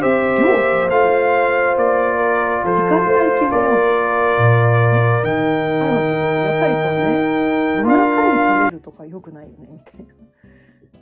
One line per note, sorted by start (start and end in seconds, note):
0.00 0.47 C4
0.00 0.87 G4
0.00 2.16 C5
0.00 0.88 E5
0.47 0.90 A#3
0.89 1.76 A3
0.89 5.23 F4
0.89 1.76 F5
1.76 2.63 A#3
1.76 2.65 D5
2.16 2.59 A#4
2.63 3.05 F3
2.63 3.07 A4
2.63 3.51 C5
3.05 3.48 A3
3.05 3.50 C5
3.50 4.37 A#3
3.50 8.69 A#4
3.50 5.24 D5
4.37 5.23 A#2
5.23 6.97 D#3
5.23 7.84 D#4
5.23 7.85 G5
6.97 7.84 D#4
7.84 8.69 D4
7.84 8.69 F4
7.84 8.69 F5